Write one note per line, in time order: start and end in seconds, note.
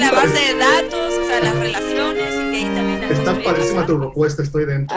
0.00 0.22 D#4
0.00 0.88 D#4
0.00 0.44 G4
0.00 0.43 A#4
0.22 0.44 D4
0.45 0.84 C4
0.45 0.89 A4
0.45 0.88 C5
0.84 1.69 A#3
0.84 1.73 A#4
0.84 1.73 D5
0.90 1.73 F4
1.73 2.16 C4
1.73 2.16 D#4
1.73 2.58 G#4
1.73 2.14 D#5
2.14 2.98 C#4
2.14 2.59 C#4
2.14 2.56 F5
2.58 3.00 G3
2.58 3.00 A#4
2.58 3.42 D#5
2.98 3.41 A3
2.98 3.41 C4
2.98 3.42 C5
3.41 3.84 A#3
3.41 3.86 F4
3.41 3.84 A#4
3.41 3.85 C#5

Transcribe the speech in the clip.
la base de datos, o sea, las relaciones y de ahí también... Está padrísima tu propuesta, estoy dentro.